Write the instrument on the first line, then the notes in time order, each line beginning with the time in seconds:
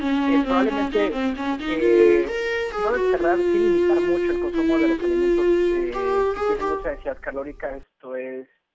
viola
0.00 C#4
0.44 C4
0.68 C#4
0.91 D#4
1.11 C4
1.36 C#4
1.59 D#4
1.79 F4
2.27 A#4
2.71 G#4
2.94 F#4
3.17 F4
4.53 E4
4.99 F4
5.93 G4
6.36 G#4
6.60 G4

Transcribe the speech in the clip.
Eh, probablemente eh, si no desterrar, sí limitar mucho el consumo de los alimentos eh, que tienen mucha densidad calórica, esto es